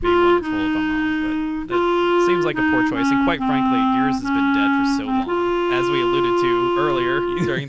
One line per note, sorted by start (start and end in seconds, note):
0.02 0.40 F4
0.40 1.66 D#4
1.69 2.53 F4
2.53 2.92 D#4
2.92 3.34 C#4
3.38 4.21 C4
4.21 5.03 C#4
5.03 5.24 C4
5.26 7.57 F4